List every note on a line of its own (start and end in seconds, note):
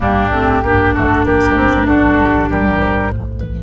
0.00 0.30 G3
0.00 0.28 A#3
0.00 0.63 D4
0.00 0.93 G4
0.30 0.61 A3
0.30 0.64 C4
0.62 0.94 A#3
0.62 3.12 D4
0.62 0.94 G4
0.93 1.24 A3
0.93 1.25 F#4
0.93 1.25 A4
1.24 1.55 A#3
1.24 1.87 G4
1.24 1.86 A#4
1.56 1.85 C4
1.85 2.48 D4
1.85 2.49 F#4
1.85 2.49 A4
2.49 3.12 G3
2.49 3.12 G4
2.49 3.12 A#4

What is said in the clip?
gitu. Kalau tidur siang misalnya anak-anak alhamdulillah ya waktunya